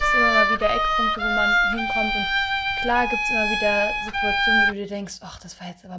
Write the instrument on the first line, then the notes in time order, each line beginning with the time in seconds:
oboe
0.00 D5
0.60 D#5
1.18 F5
1.76 G5
2.94 G#5
4.13 G5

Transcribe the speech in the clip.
es immer mal wieder Eckpunkte, wo man hinkommt und klar gibt es immer wieder Situationen, wo du dir denkst, ach, das war jetzt aber